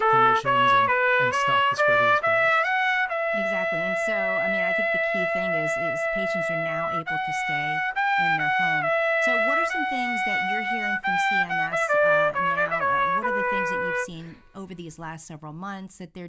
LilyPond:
\new Staff \with { instrumentName = "trumpet" } { \time 4/4 \tempo 4 = 136 a'4 cis''4 b'4 cis''4 | d''4 e''4 fis''4 e''4~ | e''1~ | e''1 |
fis''2 g''4 fis''4 | e''2 fis''2~ | fis''4 g''4 fis''8 e''8 d''4 | cis''8 d''16 e''16 cis''4 b'2 | }